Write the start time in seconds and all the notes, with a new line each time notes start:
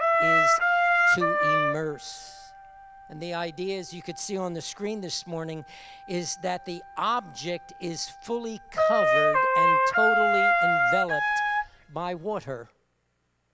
0.00 E5
0.60 F5
1.19 D5
1.75 G5
8.76 D#5
9.34 C5
9.93 F5
11.08 G#5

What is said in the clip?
is to immerse. And the idea, as you could see on the screen this morning, is that the object is fully covered and totally enveloped by water.